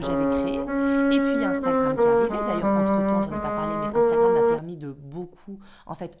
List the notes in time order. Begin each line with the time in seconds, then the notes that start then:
0.01 C#3
0.65 C#4
1.61 C4
1.96 A#3
2.28 G#3
2.61 G3
3.30 G#3
3.92 A#3